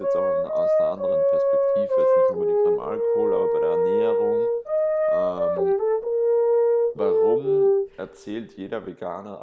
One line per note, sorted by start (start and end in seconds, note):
0.00 0.46 C#5
0.47 0.93 D#5
0.97 1.88 C#5
1.88 2.33 C5
2.33 2.79 G#4
2.82 4.65 A#4
4.65 5.35 D#5
5.36 5.57 D5
5.57 5.78 G4
5.78 6.01 A4
6.03 6.95 A#4
6.97 7.42 A4
7.42 7.88 G4